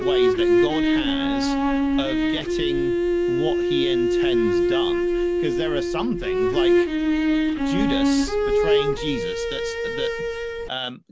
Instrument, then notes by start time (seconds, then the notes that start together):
viola
0.00 F#4
0.36 F4
0.69 D#4
1.02 C#4
2.04 D#4
2.45 F4
6.21 F#4
6.54 F4
6.87 D#4
7.57 C#4
8.27 G#4
8.96 A#4